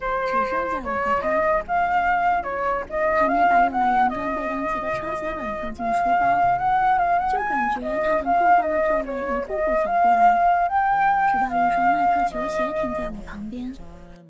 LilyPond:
\new Staff \with { instrumentName = "flute" } { \time 4/4 \tempo 4 = 146 c''2 cis''4 dis''4 | f''2 cis''4 dis''4 | f''4 fis''4 dis''2~ | dis''2 f''2 |
fis''4 f''8 fis''8 gis''4 dis''4 | f''4 dis''4 cis''4 dis''4 | f''2 g''2 | f''2 dis''2 | }